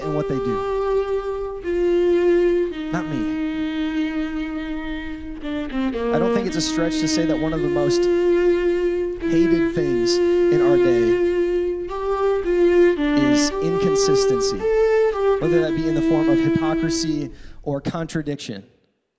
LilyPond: \new Staff \with { instrumentName = "viola" } { \time 4/4 \tempo 4 = 111 g'2. f'4~ | f'4 dis'2.~ | dis'2 d'8 c'8 ais4 | dis'2 f'2~ |
f'4 e'4 f'2~ | f'2 g'4 f'4 | d'4 g'2 a'4 | g'8 f'8 e'2. | }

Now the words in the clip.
and what they do? Not me. I don't think it's a stretch to say that one of the most hated things in our day is inconsistency, whether that be in the form of hypocrisy or contradiction.